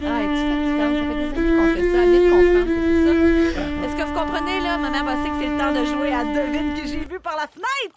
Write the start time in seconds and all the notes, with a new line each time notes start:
0.00 D4
1.35 E4
1.77 F4
2.66 E4
3.55 D4